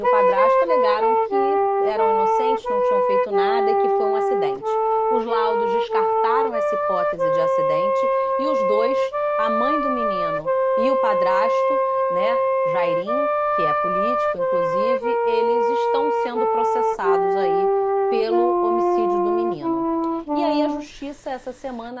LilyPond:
\new Staff \with { instrumentName = "saxophone" } { \time 4/4 \tempo 4 = 92 b'8 c''8 b'8 a'8 g'4 a'4 | b'4 g'2 a'4 | ais'4 a'4 d''4 c''4~ | c''2 d''2 |
c''1 | d''2 c''4 ais'4~ | ais'4 a'4 g'2 | f'2 e'4 d'4 | }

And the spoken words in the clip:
e o padrasto, alegaram que eram inocentes, não tinham feito nada e que foi um acidente. Os laudos descartaram essa hipótese de acidente e os dois, a mãe do menino e o padrasto, né, Jairinho, que é político, inclusive, eles estão sendo processados aí pelo homicídio do menino. E aí a justiça essa semana